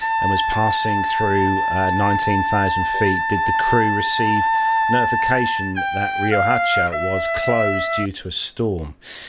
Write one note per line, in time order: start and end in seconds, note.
0.00 5.75 A5
5.75 6.31 G5
6.31 6.89 F5
6.91 8.06 E5